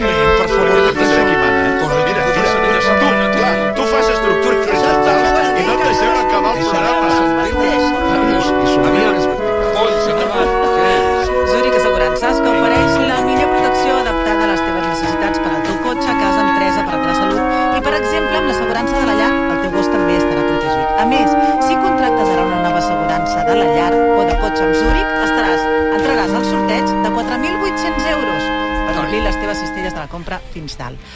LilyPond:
<<
  \new Staff \with { instrumentName = "flute" } { \time 4/4 \tempo 4 = 64 e''4 fis''2 e''4~ | e''4 fis''4 a''4 gis''4 | fis''2 e''4 fis''4 | dis''4 e''4 fis''4 gis''4~ |
gis''4 a''4 gis''8 fis''8 gis''4~ | gis''2 g''2 | f''2 g''2 | ais''4 gis''2. | }
  \new Staff \with { instrumentName = "oboe" } { \time 4/4 c''8 b'8 a'4 d''2 | cis''4 a'4 b'2~ | b'2. cis''4 | b'4 ais'4 b'2~ |
b'4 cis''4 dis''8 cis''8 c''4 | cis''4 ais'2 c''4~ | c''4 ais'2.~ | ais'4 c''2. | }
  \new Staff \with { instrumentName = "clarinet" } { \time 4/4 a'8 g'8 fis'4 b'2 | a'8 g'8 fis'2 e'4 | d'8 e'8 fis'4 gis'4 fis'4~ | fis'4 e'4 fis'4 e'4~ |
e'2 dis'4 gis'8 fis'8 | e'4 f'4 dis'2~ | dis'4 d'4 dis'2~ | dis'1 | }
  \new Staff \with { instrumentName = "bassoon" } { \time 4/4 a4 d'8 cis'8 b8 a8 g4 | a4 d4 dis'4 e'4 | b8 cis'8 d'4 gis4 ais4 | b4 cis'4 dis'4 e'4 |
dis'4 cis'4 c'4 gis4 | cis'4 d'4 dis'8 d'8 c'8 ais8 | gis4 ais4 dis2 | g4 gis2. | }
>>